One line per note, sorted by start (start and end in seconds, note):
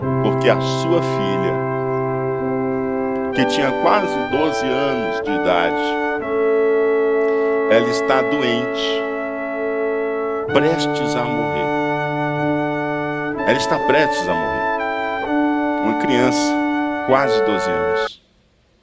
0.00 2.38 C3
0.00 3.35 E4
0.00 4.29 G4
0.00 3.32 C5
2.39 3.32 C4
3.32 4.28 B3
3.32 4.30 D4
3.32 5.22 G5
4.30 5.24 C#4
4.30 5.25 E4
4.30 17.14 A4
5.24 6.19 D4
5.24 6.20 F#5
6.19 10.48 A3
6.19 10.48 C#4
6.19 10.48 E5
10.48 12.38 D3
10.48 13.32 D4
10.48 13.34 F#5
12.39 13.34 D4
13.32 15.25 C#4
13.32 13.80 E4
13.32 14.79 A5
13.82 14.25 D4
14.25 15.21 E4
14.79 15.26 G5
15.25 17.15 D4
15.25 17.13 D4
15.25 18.07 F#5
17.13 18.07 A3
17.13 18.07 A4
17.13 18.07 C#5